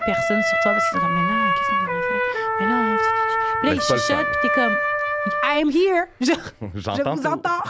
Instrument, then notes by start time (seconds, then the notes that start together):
trumpet
0.00 E5
0.93 C#5
1.87 B4
2.34 A4
3.77 D5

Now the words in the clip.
personnes sur toi parce qu'ils sont comme, mais là, qu'est-ce qu'on devrait faire? Mais là, tu- tu- tu- puis là, ils chuchotent puis t'es comme, I am here! Je J'entends vous entends!